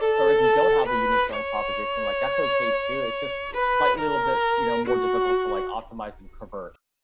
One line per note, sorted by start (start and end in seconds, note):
0.00 0.85 A4
0.85 1.30 B4
1.32 3.53 C#5
3.54 3.97 B4
3.97 4.85 A#4
4.86 5.74 F#4